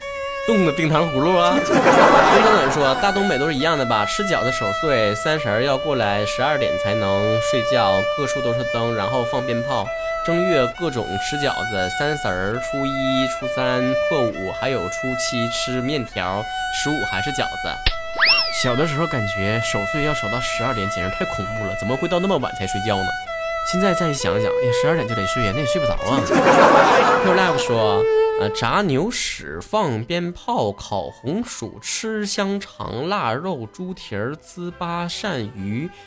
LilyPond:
\new Staff \with { instrumentName = "violin" } { \time 4/4 \tempo 4 = 67 cis''4 d''4 e''4 fis''4 | e''2 d''2~ | d''2. e''4 | fis''2 e''4 d''4 |
e''2 fis''2 | e''1~ | e''4 fis''4 e''4 b'4 | e''8 d''8 cis''4 b'4 a'4 | }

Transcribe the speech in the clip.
冻的冰糖葫芦啊！温暖暖说，大东北都是一样的吧？吃饺子守岁，三十要过来，十二点才能睡觉，各处都是灯，然后放鞭炮。正月各种吃饺子，三十儿、初一、初三、破五，还有初七吃面条，十五还是饺子。小的时候感觉守岁要守到十二点，简直太恐怖了，怎么会到那么晚才睡觉呢？现在再想想，哎呀，十二点就得睡呀，那也睡不着啊。Q Live 说。啊，炸牛屎，放鞭炮，烤红薯，吃香肠，腊肉，猪蹄儿，糍粑，鳝鱼，